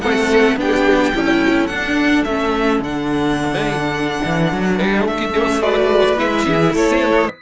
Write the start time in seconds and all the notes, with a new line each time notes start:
0.00 A3 C4 A4 F#5
0.56 B3 D4 G4 G5
1.13 C#4 E4 A4
1.67 D4 F#5
2.24 A3 C#4 E5
2.79 D3 D4 F#5
4.25 E3
4.52 F#3
4.80 G3
5.05 A3 E5
5.32 C#4
5.62 F#4 B4 D5
6.17 G#3 E4 E5
6.46 E3 G#4
6.74 A3 A4 C#5